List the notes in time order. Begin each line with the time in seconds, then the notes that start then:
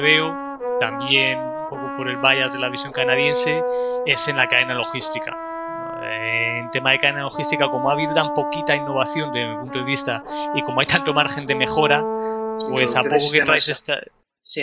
0.00 C#4
0.59 B3
0.87 C#4
1.13 D#4
1.74 C#4
2.92 B3
4.11 E4
5.00 D#4
5.28 E4
7.32 D4
9.66 C#4
10.29 D4
10.86 C#4
11.45 A3